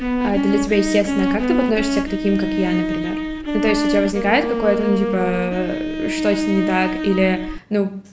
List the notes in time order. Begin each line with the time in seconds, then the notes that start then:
0.00 B3
0.34 C#4
0.70 D#4
1.05 C#4
1.38 B3
1.75 C#4
2.06 D#4
3.45 D4
4.13 A#3
5.51 D#4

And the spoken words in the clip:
а это для тебя естественно, как ты относишься к таким, как я, например? Ну, то есть у тебя возникает какое-то, ну, типа, что с ней не так, или, ну,